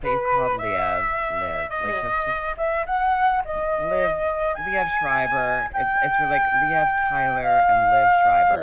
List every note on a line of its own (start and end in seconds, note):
0.03 0.57 B4
0.57 1.69 E5
1.69 2.55 D#5
2.57 2.85 E5
2.86 3.43 F#5
3.44 4.55 D#5
4.55 5.69 G#5
5.73 7.42 G5
7.42 8.56 F5